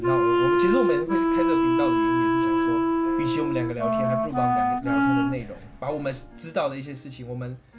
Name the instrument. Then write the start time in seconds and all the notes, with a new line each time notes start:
clarinet
0.00 F4
1.05 E4
3.75 A3
4.30 B3
4.81 C#4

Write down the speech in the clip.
那我我们其实我们会开这个频道的原因，也是想说，与其我们两个聊天，还不如把我们两个聊天的内容，把我们知道的一些事情，我们